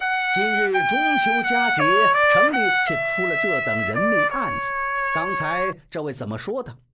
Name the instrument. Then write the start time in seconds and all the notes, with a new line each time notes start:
trumpet
0.00 F#5
0.73 G5
1.44 F#5
1.79 C#5
2.14 D5
2.52 F#5
2.86 E5
3.94 D5
4.30 C#5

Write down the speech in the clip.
：“今日中秋佳节，城里却出了这等人命案子。刚才这位怎么说的？